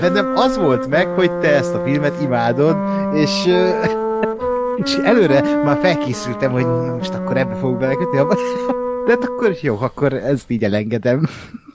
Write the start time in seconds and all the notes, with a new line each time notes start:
0.00 C4
0.90 F3
2.65 G3
3.48 A3
4.37 B3
4.78 C#4
5.25 D4
6.10 G#3
6.56 E3
6.98 F#3
7.83 B3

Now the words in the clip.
bennem az volt meg, hogy te ezt a filmet imádod, és, és előre már felkészültem, hogy na most akkor ebbe fogok belekötni, de hát akkor jó, akkor ezt így elengedem.